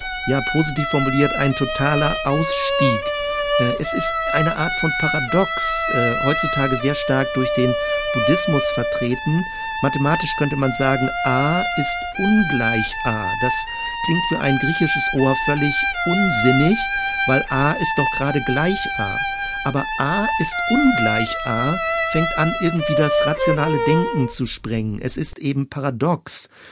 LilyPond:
\new Staff \with { instrumentName = "violin" } { \time 4/4 \tempo 4 = 79 fis''4 e''4 dis''4 cis''4 | d''4 e''4 fis''4 e''4~ | e''4 d''2. | a''2 f''2 |
g''4 a''4 ais''4 g''4 | a''8 g''8 f''4 g''4 a''4 | g''2 a''4 f''4 | e''2 d''8. c''16 ais'4 | }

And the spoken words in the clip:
ja, positiv formuliert, ein totaler Ausstieg äh, es ist eine Art von Paradox, äh, heutzutage sehr stark durch den Buddhismus vertreten. Mathematisch könnte man sagen, a ist ungleich a. Das klingt für ein griechisches Ohr völlig unsinnig, weil a ist doch gerade gleich a. Aber a ist ungleich a, fängt an irgendwie das rationale Denken zu sprengen. Es ist eben paradox.